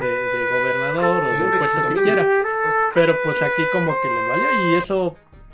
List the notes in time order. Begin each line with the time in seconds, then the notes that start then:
0.00 B4
1.02 A4
1.96 G4
2.43 A4
2.95 B4
3.88 C5